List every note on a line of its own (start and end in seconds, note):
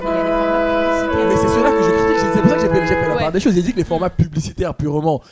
0.00 1.09 G#3
0.00 3.23 E4
0.00 1.60 B4
0.00 1.07 E5
1.07 2.16 A3
1.07 2.13 C#5
1.60 2.67 A4
2.13 3.23 E3
2.13 3.20 B4
2.69 3.23 G#4